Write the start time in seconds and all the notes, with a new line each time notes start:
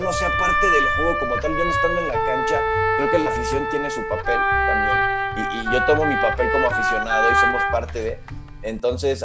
0.00 D5
1.42 C#5
2.12 A4
4.24 G4
5.64 F#4
6.00 G4
6.38 A4
6.69 F#4
7.08 G4